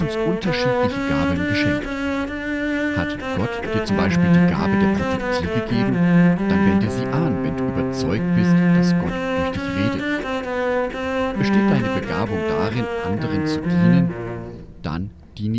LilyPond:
\new Staff \with { instrumentName = "cello" } { \time 4/4 \tempo 4 = 132 a4 b4 cis'4 d'4 | cis'4 d'2 c'8 ais8 | a8 g8 f4 g4 c'8 b8 | a8 g8 f4 g4 c4~ |
c2 f2 | c'4 cis'4 d'8 c'8 b4 | c'4 g4 c'8 ais8 a4 | ais4 dis4 f4 ais,4 | }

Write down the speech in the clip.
uns unterschiedliche Gaben geschenkt. Hat Gott dir zum Beispiel die Gabe der Prophetie gegeben, dann wende sie an, wenn du überzeugt bist, dass Gott durch dich redet. Besteht deine Begabung darin, anderen zu dienen, dann diene